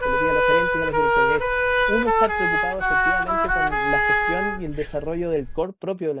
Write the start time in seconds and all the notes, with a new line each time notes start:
0.00 B4
0.92 A#4
1.39 B4
2.06 A4
2.28 G#4
2.79 F#4
3.26 E4
3.47 F#4
3.70 G#4